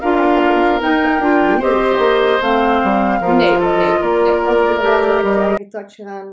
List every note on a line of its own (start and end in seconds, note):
0.00 0.81 D4
0.00 0.80 F4
0.00 1.59 A#4
0.00 0.80 F5
0.80 1.20 D#4
0.80 1.19 D#4
0.80 1.62 G5
1.19 1.59 D4
1.19 1.60 F4
1.59 1.98 C4
1.59 2.40 G4
1.59 3.19 C5
1.59 2.42 D#5
1.98 2.38 A#3
2.41 2.81 A3
2.41 3.21 C4
2.41 3.62 F5
2.83 3.20 G3
3.20 4.00 F3
3.20 4.80 F4
3.20 3.59 A#4
3.59 3.99 A4
3.59 4.02 D#5
4.00 4.81 A#3
4.00 5.57 A#4
4.00 5.22 D5
4.80 5.22 A3
4.80 5.57 G4
5.22 5.57 G3
5.22 5.57 D#5